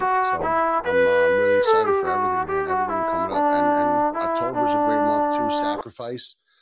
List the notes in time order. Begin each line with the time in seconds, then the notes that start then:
0.00 F#4
0.42 E4
0.84 B4
1.65 A4
1.85 G4
2.05 F#4
2.48 G4
2.68 F#4
2.89 E4
3.33 D4
4.13 E4
4.53 D4